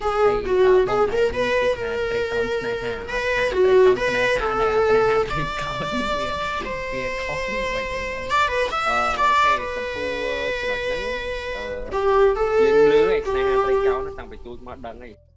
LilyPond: \new Staff \with { instrumentName = "viola" } { \time 4/4 \tempo 4 = 136 gis'4 fis'4 gis'8 ais'8 b'4 | ais'2. b'4 | fis'4 b'4 a'2 | d''2. c''4~ |
c''2~ c''8. d''8 b'8 e''16~ | e''8. d''4 b'2~ b'16~ | b'2. g'4 | a'2 g'2 | }